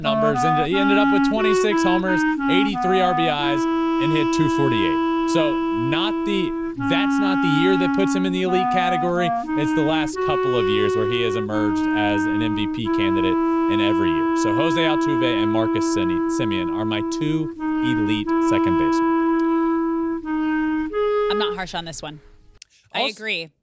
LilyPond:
\new Staff \with { instrumentName = "clarinet" } { \time 4/4 \tempo 4 = 89 a8 b8 cis'4 fis'8 e'8 dis'8 cis'8 | b4 e'2.~ | e'2 cis'2~ | cis'8 b4 ais8 dis'4 fis'4~ |
fis'4 dis'2 e'4~ | e'1~ | e'2 dis'4 e'4~ | e'2 dis'4 gis'4 | }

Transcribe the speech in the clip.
numbers, and he ended up with 26 homers, 83 RBIs, and hit 248. So not the that's not the year that puts him in the elite category. It's the last couple of years where he has emerged as an MVP candidate in every year. So Jose Altuve and Marcus Semien are my two elite second basemen. I'm not harsh on this one. I agree.